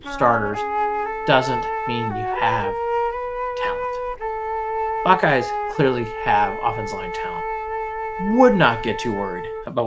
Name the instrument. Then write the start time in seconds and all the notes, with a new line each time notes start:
flute
0.04 C#4
0.53 G#4
1.05 A4
2.09 F#4
2.35 B4
2.61 A#4
3.11 B4
4.19 A4
5.21 G#4
5.73 A4